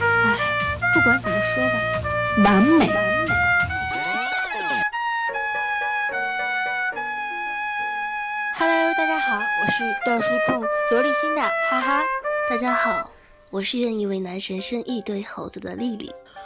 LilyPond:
\new Staff \with { instrumentName = "trumpet" } { \time 4/4 \tempo 4 = 147 ais'4 d''4 f''4 dis''4~ | dis''4 d''2 dis''4 | f''4 fis''2 gis''4 | ais''4 gis''2 fis''4~ |
fis''4 gis''2.~ | gis''4 g''2 gis''4 | g''8 f''8 dis''4 d''2 | e''4 c''4 d''4 e''4 | }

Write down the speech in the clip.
唉，不管怎么说吧，完美，完美。Hello，大家好，我是段数控萝莉心的哈哈。大家好，我是愿意为男神生一堆猴子的丽丽。